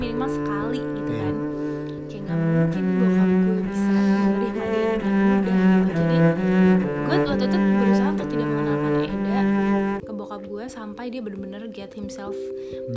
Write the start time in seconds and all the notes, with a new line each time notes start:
0.00 D3
2.27 E3
2.73 F#3
3.66 G3
4.55 A3
5.02 G3
5.43 F#3
5.93 E3
6.36 F#3
6.83 D3
7.27 G3
8.21 D3
9.09 G3